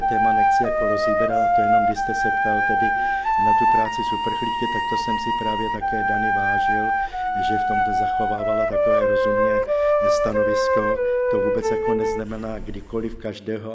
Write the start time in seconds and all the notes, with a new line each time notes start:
0.00 G5
0.64 D#5
1.28 F5
1.95 G5
3.23 A5
3.84 A#5
5.80 G5
7.10 F#5
8.38 E5
8.70 D5
9.00 C5
9.67 D5
10.33 C5
10.95 B4
11.61 A4